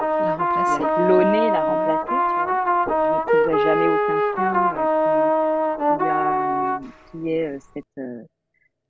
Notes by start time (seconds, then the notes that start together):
0.00 D#4
0.38 F4
0.82 D#4
2.06 F4
2.47 F#4
2.66 F4
2.88 D#4
3.27 A#4
3.52 G#4
4.36 F#4
4.54 F4
4.75 D#4
5.78 D4
5.98 F#4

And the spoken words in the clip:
la la remplacer. cloner, la Ouais, remplacer, tu vois. Je ne trouverai jamais aucun chien euh, qui, qui a, euh, qui ait euh, cette, euh,